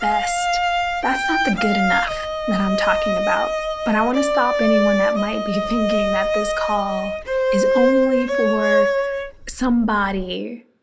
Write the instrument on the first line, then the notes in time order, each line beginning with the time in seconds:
violin
0.00 F5
1.02 G5
1.57 F5
2.06 D#5
4.14 D5
5.15 D#5
7.26 C5
8.27 C#5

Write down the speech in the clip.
best? That's not the good enough that I'm talking about. But I want to stop anyone that might be thinking that this call is only for somebody